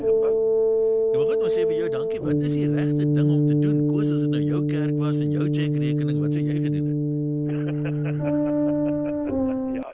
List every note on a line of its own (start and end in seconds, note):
0.00 2.18 A3
2.22 8.19 D3
8.19 9.28 D4
9.29 9.83 C4